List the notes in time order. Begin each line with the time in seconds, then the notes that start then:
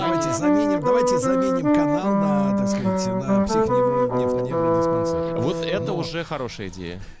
0.00 E4
0.40 D4
0.82 B3
1.20 C4
1.61 D4
2.01 G3
2.82 F#3
3.27 G3
3.47 A3
3.66 B3
4.08 B2
4.49 E3